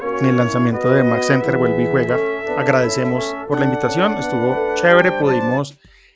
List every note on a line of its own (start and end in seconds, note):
0.00 0.70 A#3
0.00 0.69 C#4
0.00 0.38 F#4
0.00 0.70 C#5
0.39 0.72 E4
0.69 2.08 B3
0.69 1.41 B3
0.69 1.41 F#4
0.69 1.39 D#5
1.39 2.09 E3
1.39 2.10 G#4
1.39 3.48 E5
2.09 2.44 A3
2.09 2.44 C#4
2.09 4.19 A4
2.44 2.82 B3
2.44 2.79 D4
2.79 3.13 C#4
2.79 3.14 E4
3.13 3.48 A3
3.13 3.48 C#4
3.48 5.57 D4
3.48 3.84 D4
3.48 4.88 F#5
3.86 4.20 C#4
4.19 4.53 B3
4.19 4.89 B4
4.53 4.88 A3
4.88 5.23 G3
4.88 5.60 C5
4.88 5.23 G5
5.24 5.59 F#3
5.24 5.60 A5